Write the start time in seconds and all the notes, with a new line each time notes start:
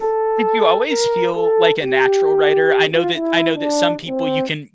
0.00 A4
0.88 A#4
1.34 A4
1.79 G4
2.92 F4
3.13 E4
3.55 D4
4.05 C4